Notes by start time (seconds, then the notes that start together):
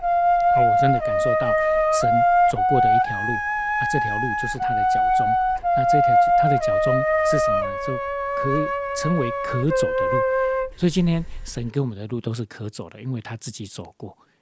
0.00 F5
1.00 D#5
2.01 F5
2.55 F#5
3.02 G#5
4.57 F#5
5.62 F5
6.60 D#5
7.62 C#5
9.68 C5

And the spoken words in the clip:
哦，我真的感受到神走过的一条路。啊，这条路就是他的脚中。那这条他的脚中是什么呢？就可称为可走的路。所以今天神给我们的路都是可走的，因为他自己走过。